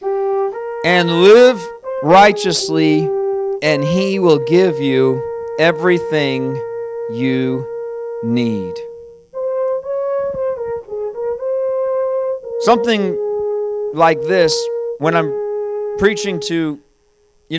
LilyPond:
\new Staff \with { instrumentName = "horn" } { \time 4/4 \tempo 4 = 116 g'4 ais'2~ ais'8 c''8 | ais'8 gis'8 g'2 c''4 | ais'1~ | ais'1~ |
ais'2 c''4 cis''4 | c''8 ais'8 gis'8 ais'8 c''2 | ais'4 gis'2 ais'4~ | ais'4 gis'2. | }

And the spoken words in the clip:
And live righteously, and he will give you everything you need. Something like this, when I'm preaching to, you